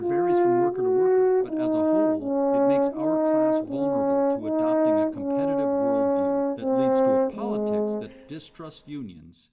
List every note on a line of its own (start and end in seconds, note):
0.00 0.72 F4
0.72 1.45 F#4
1.47 2.19 D#4
2.19 2.91 C#4
2.91 3.65 D#4
3.67 4.39 C#4
4.39 5.12 D#4
5.14 6.59 C#4
6.59 7.32 C4
7.33 8.06 G#3